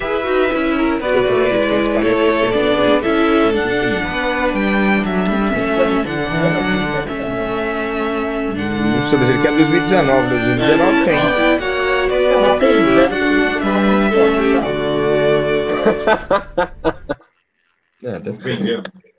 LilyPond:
<<
  \new Staff \with { instrumentName = "violin" } { \time 4/4 \tempo 4 = 119 e''2 d''2 | cis''4 d''4 e''4 fis''4~ | fis''4 g''4 e''2 | fis''2 e''2~ |
e''4 fis''2.~ | fis''8 g''8 a''4 g''4 fis''4 | d''4 e''4 fis''4 e''4~ | e''4 d''2. | }
  \new Staff \with { instrumentName = "violin" } { \time 4/4 b'4. ais'8 b'2 | a'4. gis'8 a'2 | b'2 a'2~ | a'1~ |
a'1~ | a'2 d''4 cis''4 | b'4 a'8 g'8 fis'4 b'4 | a'8 g'8 fis'2. | }
  \new Staff \with { instrumentName = "viola" } { \time 4/4 gis'8 fis'8 e'4 fis'4 e'4~ | e'4 d'4 e'4 d'4~ | d'2. cis'4 | d'2 cis'2~ |
cis'4 d'2.~ | d'4 e'4 d'8 e'8 fis'4~ | fis'4 e'4 d'2 | cis'4 a2. | }
  \new Staff \with { instrumentName = "cello" } { \time 4/4 e'8 dis'8 cis'4 b8 a8 gis4 | a4 b4 cis'4 d'4 | b4 g4 fis8 g8 a4 | d8 e8 fis8 d8 a2~ |
a4 d2. | d'4 cis'4 b4 ais4 | b4 cis'4 d'4 g4 | a4 d2. | }
>>